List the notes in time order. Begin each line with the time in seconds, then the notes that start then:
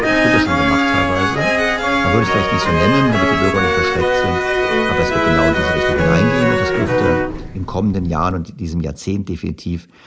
0.00 C4 D#4 D#5 G#5
0.45 C#4 G#4 C#5 F5
1.15 F#5
1.34 C4 D#5 G#5
1.58 F#5
1.78 C#4 C#5 F5
2.21 F#3 A#4 D#5
2.64 G#3 G#4 C5
3.11 C#4 C#5 E5
3.54 A#3 F#4 F#5
3.97 B3 B4 D#5
4.69 A3
4.89 B3
5.09 G#3 E4 E5
5.52 F#3 F#4 D#5
5.97 E3 G#4 C#5
6.42 F#3 F#4
6.64 A#4
6.77 E4
6.86 B2 D#4 F#4 B4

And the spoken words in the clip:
Das wird ja schon gemacht teilweise. Man würde es vielleicht nicht so nennen, damit die Bürger nicht verschreckt sind, aber es wird genau in diese Richtung hineingehen und das dürfte im kommenden Jahren und in diesem Jahrzehnt definitiv